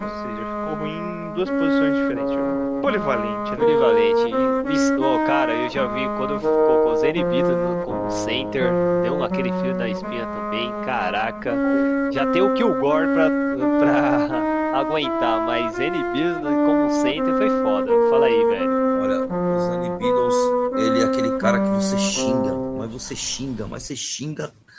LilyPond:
\new Staff \with { instrumentName = "bassoon" } { \time 4/4 \tempo 4 = 84 gis2 cis'4 cis4 | gis4 ais4 c'8 cis'8 dis'4 | gis4 dis4 f4 gis,4 | f4 fis4 gis2 |
cis'4 c'4 cis'4 d'4 | dis'4 e'4 f'4 d'4 | c'4 ais4 c'4 f4 | b4 c'4 g4 c4 | }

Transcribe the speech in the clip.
Ou seja, ficou ruim em duas posições diferentes. Eu- Polivalente, né? Polivalente. E, e- ô, cara, eu já vi quando colocou o no- como um center, deu aquele fio na espinha também, caraca. Já tem o Kilgore pra, pra aguentar, mas Zene Beaton como um center foi foda. Fala aí, velho. Olha, o Zane Beatles, ele é aquele cara que você xinga, mas você xinga, mas você xinga